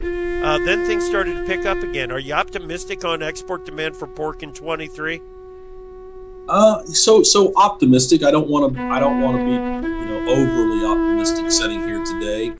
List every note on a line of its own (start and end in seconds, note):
0.02 2.18 F4
2.18 8.73 F#4
8.75 9.82 B3
9.82 12.55 E4